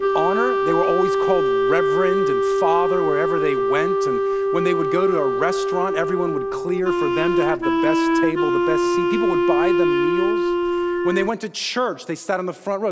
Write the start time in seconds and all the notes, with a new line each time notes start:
0.00 G4
6.83 F4
7.60 E4
8.33 F4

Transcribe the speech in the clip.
honor. They were always called reverend and father wherever they went. And when they would go to a restaurant, everyone would clear for them to have the best table, the best seat. People would buy them meals. When they went to church, they sat on the front row.